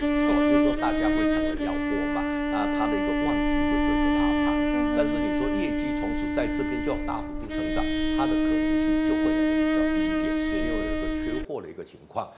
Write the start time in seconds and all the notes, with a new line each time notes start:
0.00 D4
0.77 D#4
1.58 D4
7.49 D#4